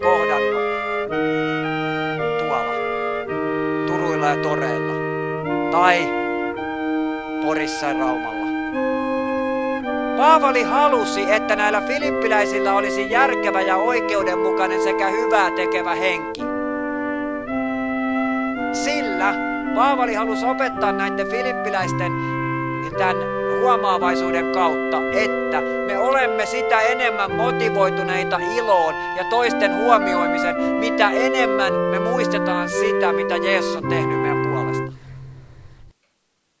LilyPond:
<<
  \new Staff \with { instrumentName = "trumpet" } { \time 4/4 \tempo 4 = 55 dis''8 f''8 fis''8 g''8 f''4 dis''4~ | dis''4 f''4 g''2 | gis''4 g''2 e''4~ | e''4 c''2 d''4 |
e''4 f''4 e''4 d''4 | c''4 d''4 e''2 | f''4 g''4 a''4 g''8 f''8 | e''4 d''2 c''4 | }
  \new Staff \with { instrumentName = "saxophone" } { \time 4/4 c''8 d''8 dis''4 d''4 ais'4~ | ais'1 | c''4 d''2 c''4 | b'4 a'2 g'4~ |
g'1~ | g'4 b'4 c''2~ | c''2. d''4~ | d''8 c''4. b'4 g'4 | }
  \new Staff \with { instrumentName = "clarinet" } { \time 4/4 gis'4 ais'4. gis'8 g'4~ | g'4 f'4 dis'2~ | dis'4 d'2 g'4 | e'2. d'4 |
c'4 d'4. c'4 b8 | e'4 g'2. | a'4 g'4 f'4 d'4 | e'8 g'8 a'8 d'8 g'8 f'8 e'4 | }
  \new Staff \with { instrumentName = "tuba" } { \time 4/4 gis4 dis4 ais4 dis4~ | dis4 d'4 dis'2 | c'4 b2 c'4 | gis4 a2 b4 |
c'4 b4 c'4 g4 | c4 g4 c'4 b4 | a4 e4 f'4 b4 | c'4 f4 g4 c4 | }
>>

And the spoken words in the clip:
kohdannut tuolla, Turuilla ja Toreilla, tai Porissa ja Raumalla. Paavali halusi, että näillä filippiläisillä olisi järkevä ja oikeudenmukainen sekä hyvää tekevä henki. Sillä Paavali halusi opettaa näiden filippiläisten tämän huomaavaisuuden kautta, että me olemme sitä enemmän motivoituneita iloon ja toisten huomioimisen, mitä enemmän me muistetaan sitä, mitä Jeesus on tehnyt meidän puolesta.